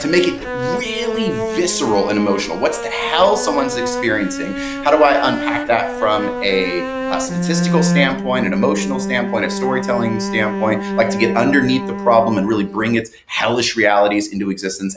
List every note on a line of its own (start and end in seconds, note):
0.00 0.38 C#4
0.43 0.83 B3
0.83 1.62 A3
1.62 2.43 G#3
2.44 3.25 A#3
3.25 4.05 B3
4.05 4.86 C#4
4.88 5.67 D4
5.67 6.48 B3
6.49 7.29 C4
7.29 8.09 F3
8.09 12.95 G3